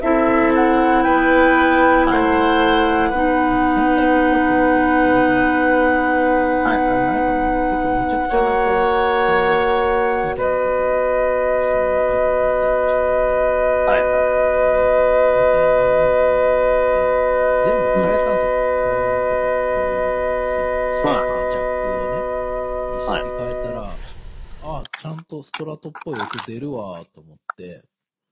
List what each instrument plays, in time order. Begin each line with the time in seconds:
0.00 bassoon C4, clarinet E4, oboe A4, flute E5
0.54 flute F#5
1.02 bassoon B3, oboe B4, flute G5
2.09 bassoon A3, oboe C5, flute F#5
3.10 bassoon B3, clarinet D#4, oboe B4
8.28 bassoon A#3, clarinet F#4, oboe C#5
10.37 bassoon B3, oboe B4, flute D#5